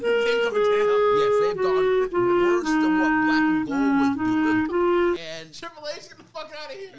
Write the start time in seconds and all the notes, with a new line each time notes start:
0.00 A#4
0.51 G#4
1.54 F#4
2.11 F4
2.61 D#4
3.65 C#4
4.15 D#4
4.69 F4